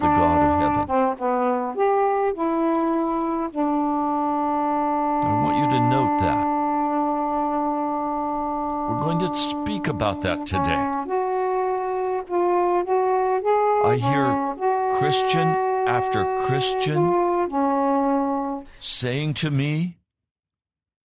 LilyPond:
\new Staff \with { instrumentName = "saxophone" } { \time 4/4 \tempo 4 = 103 d'4. c'8 b4 g'4 | e'2 d'2~ | d'1~ | d'1~ |
d'2 cis'4 fis'4~ | fis'4 f'4 fis'4 gis'4 | cis'4 fis'2.~ | fis'4 f'4 cis'2 | }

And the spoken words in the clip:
the God of heaven. I want you to note that. We're going to speak about that today. I hear Christian after Christian saying to me,